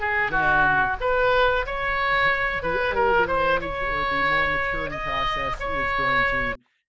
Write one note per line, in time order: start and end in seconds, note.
0.00 0.31 G#4
0.31 0.96 F#4
1.00 1.65 B4
1.66 2.62 C#5
2.62 2.95 B4
2.95 3.27 A#4
3.27 3.60 C5
3.60 4.90 C#5
4.90 5.56 D#5
5.59 6.55 C#5